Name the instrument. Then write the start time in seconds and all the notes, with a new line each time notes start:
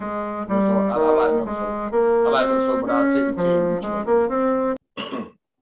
bassoon
0.00 G#3
0.48 G3
0.94 D#3
1.45 G#3
1.91 A#3
2.36 C4
2.85 C#4
3.36 F3
3.81 G#3
4.05 A#3
4.29 C4